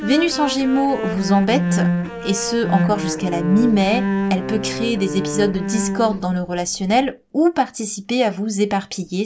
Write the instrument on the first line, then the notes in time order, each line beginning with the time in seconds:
cello
0.00 D4
0.30 C4
0.61 A#3
0.88 A3
1.19 G3
1.47 F3
2.06 A#3
2.62 F3
2.90 D#3
3.20 D3
3.82 G3
4.36 C3
4.96 D3
5.54 G3